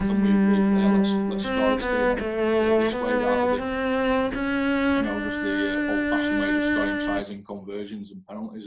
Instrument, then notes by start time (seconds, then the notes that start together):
cello
0.00 G3
1.43 C4
1.80 B3
2.19 A3
2.91 B3
3.58 C4
4.34 C#4
5.04 D4